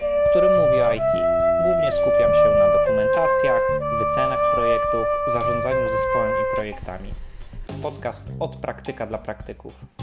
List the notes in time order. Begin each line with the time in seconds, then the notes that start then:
0.00 D5
0.96 E5
1.90 D5
2.85 C5
3.79 D5
5.69 C5